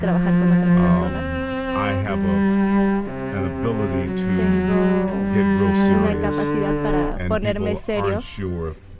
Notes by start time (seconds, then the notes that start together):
0.01 F3
1.03 C4
2.05 G3
3.06 C3
4.06 F#3
5.08 G3
6.10 D3